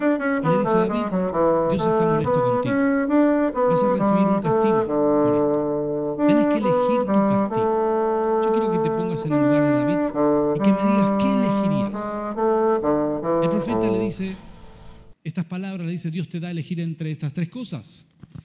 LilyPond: \new Staff \with { instrumentName = "bassoon" } { \time 4/4 \tempo 4 = 136 d'8 cis'8 b8 a8 gis8 fis8 e4 | a4 b4 cis'4 d'4 | b4 g4 a4 d4~ | d2 d'4 b4 |
g4 a2.~ | a4 d'2 d4 | g2. gis4 | a4 d4 e4 a,4 | }